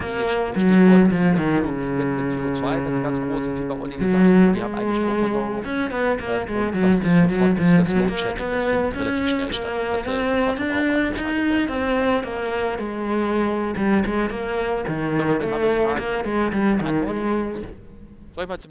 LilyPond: \new Staff \with { instrumentName = "cello" } { \time 4/4 \tempo 4 = 109 ais4 fis4 f8 dis8 cis4~ | cis2.~ cis16 fis8.~ | fis16 gis2 cis'8 b8 ais8 gis16~ | gis16 fis8 f8 fis8 f8 fis8 ais8 b8.~ |
b16 cis'4 ais4 c'4 d'8.~ | d'16 dis'4 c'4 ais4 gis8.~ | gis4 g8 gis8 ais4 dis4 | a4 ais8 gis8 g8 dis8 gis4 | }